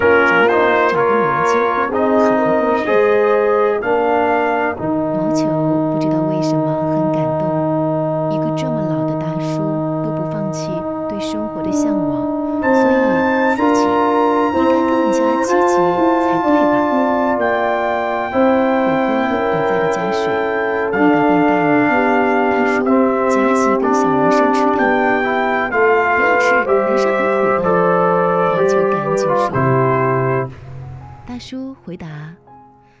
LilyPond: <<
  \new Staff \with { instrumentName = "trumpet" } { \time 4/4 \tempo 4 = 63 ais'8 c''8 cis''4 dis''2 | f''4 g''2.~ | g''1~ | g''4~ g''16 a''4 ais''4.~ ais''16~ |
ais''16 a''2 g''4.~ g''16~ | g''2 f''2 | e''4 d''4 g''4 f''4 | e''4 d''2 c''4 | }
  \new Staff \with { instrumentName = "horn" } { \time 4/4 f'4 ais'4 gis'8 ais'8 c''4 | ais'1~ | ais'1~ | ais'4~ ais'16 c''4 ais'4 c''8.~ |
c''4~ c''16 d''2 c''8.~ | c''16 ais'8. a'2 g'4~ | g'2. a'8 b'8 | c''2~ c''8 b'8 g'4 | }
  \new Staff \with { instrumentName = "trombone" } { \time 4/4 cis'8 dis'8 f'4 dis'4 gis'4 | d'4 dis'2.~ | dis'1~ | dis'2~ dis'16 f'4 c'8.~ |
c'16 f'2. e'8.~ | e'2 d'2 | c'4 d'4. e'8 f'4 | g'4 a'4 g'8. f'16 e'4 | }
  \new Staff \with { instrumentName = "tuba" } { \time 4/4 ais2 c'4 gis4 | ais4 dis2.~ | dis2.~ dis16 dis'8.~ | dis'16 d'4 c'4 d'4 e'8.~ |
e'16 f'8 e'8 d'8 c'8 ais4 c'8.~ | c'16 cis'4.~ cis'16 d'4 b4 | c'2 b4 a4 | g4 f4 g4 c4 | }
>>